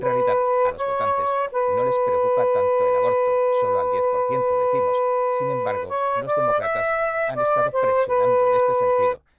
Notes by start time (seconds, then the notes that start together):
0.00 B4
0.76 C#5
1.52 B4
5.87 C#5
6.25 D5
6.60 E5
7.34 D5
7.72 C5
8.06 B4